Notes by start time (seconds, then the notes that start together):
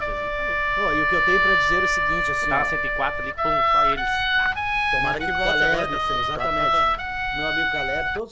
0.00 D5
3.37 E5
3.96 F#5
4.55 G#5
5.20 F#5
5.77 D#5
6.38 E5
6.98 F#5